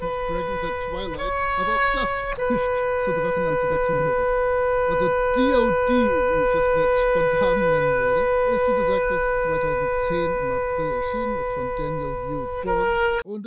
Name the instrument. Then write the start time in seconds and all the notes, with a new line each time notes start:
oboe
0.00 B4
1.17 C#5
2.37 B4
12.65 A#4